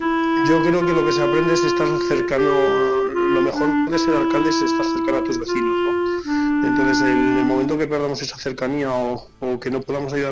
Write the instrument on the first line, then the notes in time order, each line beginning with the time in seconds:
clarinet
0.00 E4
0.78 F4
2.34 G4
3.11 F4
3.51 D4
3.88 E4
5.44 F4
6.22 D4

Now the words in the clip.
Yo, yo creo que lo que se aprende es estar cercano, lo mejor de ser alcalde es estar cercano a tus vecinos, ¿no? Entonces, en el momento que perdamos esa cercanía o, o, que no podamos ayudar a